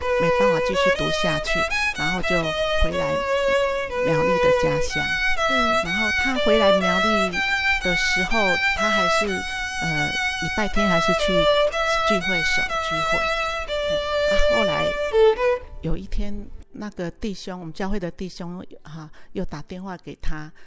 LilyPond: \new Staff \with { instrumentName = "violin" } { \time 4/4 \tempo 4 = 123 b'4. cis''8 dis''4 e''8 gis''8 | fis''8 e''8 dis''4 cis''2 | b'2 fis''4 e''4 | fis''4 d''4 e''4 g''4 |
fis''4 g''4 e''4 fis''4~ | fis''2 e''4 d''4 | e''4 fis''4 e''2 | d''2. a'8 b'8 | }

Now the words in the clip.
没办法继续读下去，然后就回来苗栗的家乡。嗯，然后他回来苗栗的时候，他还是呃礼拜天还是去。聚会所聚会，哎啊！后来有一天，那个弟兄，我们教会的弟兄哈、又打电话给他，